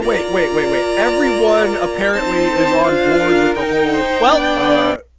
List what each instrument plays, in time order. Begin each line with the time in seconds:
0.00 cello A#3, viola F4, violin D5 A#5
2.13 cello C4, viola D#4, violin C5 A5
2.83 cello D4, viola F4, violin F5
3.18 violin A#4
3.55 cello D#4, viola D#4, violin G5
3.92 violin C5
4.24 cello B3, viola D4, violin D5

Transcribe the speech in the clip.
wait, wait, wait, wait. Everyone apparently is on board with the whole Well, uh